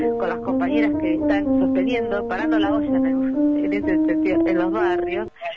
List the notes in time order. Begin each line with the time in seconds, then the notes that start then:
0.00 A#3
0.46 C4
0.69 D4
0.93 D#4
1.20 D4
1.44 C4
1.91 A#3
2.38 D#4
2.63 D4
2.86 C4
3.34 D4
3.82 D#4
4.31 E4
4.77 F4